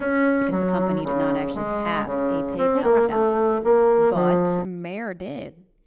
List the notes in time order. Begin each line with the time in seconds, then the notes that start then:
0.00 C#4
0.51 F#3
1.04 C#3
1.54 G#3
2.05 C#3
2.57 C4
2.83 A#3
3.09 A3
3.64 A#3
4.13 F3